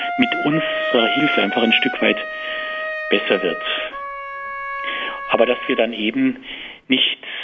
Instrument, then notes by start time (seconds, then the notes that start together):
trumpet
0.00 F5
0.50 D#5
0.98 F5
1.46 F#5
1.96 D#5
3.91 C#5